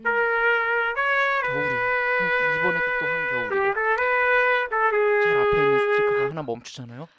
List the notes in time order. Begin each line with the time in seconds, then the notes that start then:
0.04 A#4
0.95 C#5
1.42 B4
3.50 G4
3.75 A4
3.97 B4
4.71 A4
4.92 G#4